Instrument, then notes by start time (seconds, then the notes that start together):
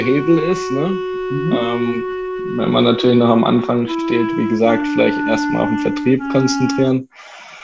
clarinet
0.00 F#4
3.85 E4
4.62 D4
6.15 C#4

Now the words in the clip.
Hebel ist. Ne? Mhm. Ähm, wenn man natürlich noch am Anfang steht, wie gesagt, vielleicht erstmal auf den Vertrieb konzentrieren.